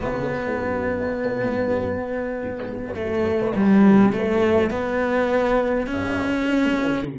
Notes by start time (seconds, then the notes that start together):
0.00 B3
2.94 A3
3.55 G3
4.12 A3
4.70 B3
5.87 C#4